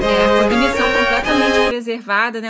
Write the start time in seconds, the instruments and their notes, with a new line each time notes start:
0.00 cello G#3, viola G#4, violin C5 D#5
0.50 cello C#4, violin C#5 F5
0.73 cello C4, viola A#4, violin G5
0.97 cello A#3
1.23 cello C4, viola G#4, violin D#5 G#5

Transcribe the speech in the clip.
É, a cognição completamente preservada, né?